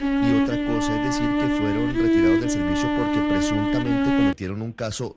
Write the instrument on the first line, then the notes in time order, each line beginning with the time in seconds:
viola
0.00 C#4
0.49 D4
1.94 E4
2.42 D4
3.85 C#4